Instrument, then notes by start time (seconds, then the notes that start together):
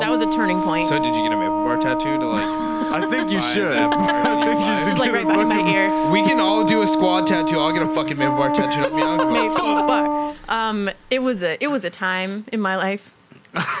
saxophone
0.00 D#4
3.69 D4
5.18 D#4
8.14 D4
8.88 D#4
9.61 D4